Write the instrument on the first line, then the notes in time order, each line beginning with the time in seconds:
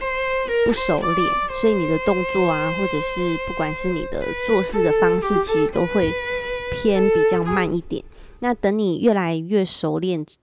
viola
0.00 C5
0.48 A#4
0.76 C5
1.01 D5
1.48 C5
4.21 B4
4.73 A4
5.22 G4
5.47 A4
5.72 B4
6.94 A4
7.46 G#4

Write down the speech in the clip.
不熟练，所以你的动作啊，或者是不管是你的做事的方式，其实都会偏比较慢一点。那等你越来越熟练